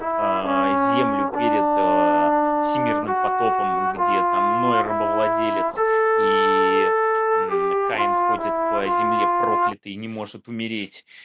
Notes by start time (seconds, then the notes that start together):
0.00 E4
0.43 C#4
1.34 D4
3.07 F#4
3.97 F4
4.85 E4
5.76 A4
7.48 G4
7.97 F4
8.39 E4
8.84 F4